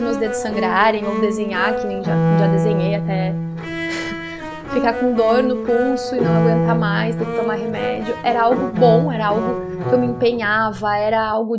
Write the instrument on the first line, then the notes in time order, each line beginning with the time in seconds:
double bass
0.00 C#4
0.23 B3
0.52 A3
0.76 G#3
1.02 A3
1.54 B3
2.04 E3
3.63 E4
4.39 D#4
4.67 C#4
4.90 B3
5.15 A3
5.68 B3
6.22 E3
7.22 A#3
7.75 B3
8.02 D#4
8.25 G#3
8.54 F#3
8.76 E3
9.33 F#3
9.82 B2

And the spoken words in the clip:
meus dedos sangrarem ou desenhar, que nem já, já desenhei até ficar com dor no pulso e não aguentar mais, ter que tomar remédio, era algo bom, era algo que eu me empenhava, era algo